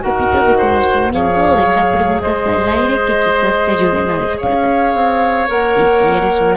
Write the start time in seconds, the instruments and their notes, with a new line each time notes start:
0.00 bassoon D#3, clarinet F#4, oboe A#4, flute F#5
0.57 oboe C5
1.12 bassoon F3, clarinet G#4, oboe C#5, flute F5
1.65 bassoon F#3
2.20 bassoon G#3, oboe C5, flute D#5
4.37 bassoon C#4, oboe C#5, flute F5
4.93 bassoon C4
5.47 bassoon A#3, clarinet A#4, flute F#5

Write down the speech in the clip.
pepitas de conocimiento o dejar preguntas al aire que quizás te ayuden a despertar. Y si eres un